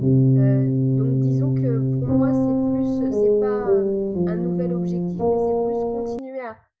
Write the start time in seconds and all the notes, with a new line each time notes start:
0.00 C3
2.08 C4
3.10 G#3
3.64 G3
4.14 F3
5.19 A#3